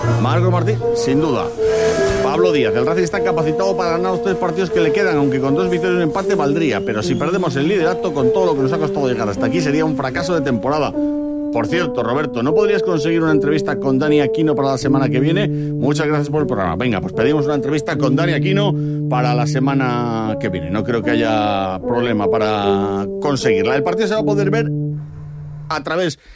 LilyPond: \new Staff \with { instrumentName = "tuba" } { \time 4/4 \tempo 4 = 77 ais,4 ais4 a8 g8 a4 | ais2 a4 ais4 | g4 f4 ais8 a8 g4 | c'4 cis'4 d'4 b4 |
a4 g4 a4 d4~ | d4 fis4 a4 d4~ | d2 cis'4 d'8 cis'8 | b8 a8 g4 a4 d4 | }